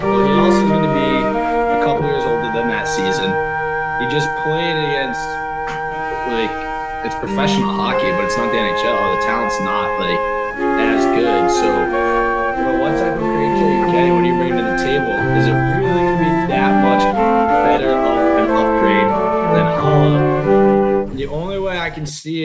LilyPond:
<<
  \new Staff \with { instrumentName = "flute" } { \time 4/4 \tempo 4 = 91 d''4 dis''4 f''4 g''4~ | g''1~ | g''2. ais''4 | gis''1~ |
gis''8 e''8 f''8 g''2~ g''8 | a''2 g''2 | a''4 g''4 f''4 e''8 d''8 | c''4 d''4. c''8 b'4 | }
  \new Staff \with { instrumentName = "saxophone" } { \time 4/4 ais'1~ | ais'1~ | ais'1 | c''1 |
gis'8 g'8 gis'4 cis''4 c''4~ | c''1~ | c''4. b'8 a'4 g'4 | a'2 g'8 fis'8 g'4 | }
  \new Staff \with { instrumentName = "viola" } { \time 4/4 g'8 f'8 dis'4. d'8 dis'4~ | dis'1~ | dis'1~ | dis'1 |
f'2. e'4 | f'2. e'4 | f'8 e'8 d'4 c'8 d'8 e'4~ | e'4 a4 d'2 | }
  \new Staff \with { instrumentName = "double bass" } { \time 4/4 g2 ais4 dis4~ | dis1~ | dis4 dis'2 g4 | gis1 |
cis'4. c'8 ais4 c'8 ais8 | a8 g8 f4 c'4 c4 | f4 g4 a8 b8 c'8 b8 | a8 g8 fis8 e8 d4 g4 | }
>>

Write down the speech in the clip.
but he also is going to be a couple years older than that season. He just played against like it's professional hockey, but it's not the NHL. The talent's not like as good. So, you know, what type of creature are you getting? What are you bringing to the table? Is it really going to be that much better of an upgrade than Haula? The only way I can see